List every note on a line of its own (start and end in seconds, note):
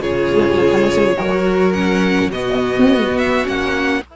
0.00 1.14 C#3
0.00 1.15 F4
0.00 1.16 G#4
0.00 1.72 C#5
1.16 2.30 F#3
1.16 1.73 F#4
1.16 2.30 A#4
1.72 2.30 C#4
1.72 2.29 F#5
2.30 2.87 B2
2.30 3.43 B3
2.30 4.01 F#4
2.30 3.17 D#5
2.88 3.45 B3
3.17 3.46 E5
3.43 4.02 A#3
3.43 4.00 C#4
3.43 4.02 F#5